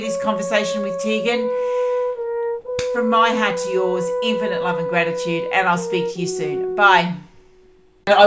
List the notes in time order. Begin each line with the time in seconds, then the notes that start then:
0.00 C#5
1.30 B4
2.16 A#4
2.64 B4
5.74 A#4
6.15 F#4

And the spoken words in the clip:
this conversation with Tegan. From my heart to yours, infinite love and gratitude, and I'll speak to you soon. Bye. I